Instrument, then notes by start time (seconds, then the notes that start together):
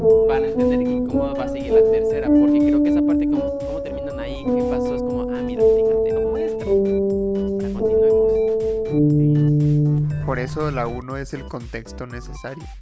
tuba
0.00 A3
0.55 B3
1.12 C#4
1.69 A3
2.24 D4
3.33 C#4
4.45 B3
5.56 A3
6.65 G3
7.79 A3
8.90 D3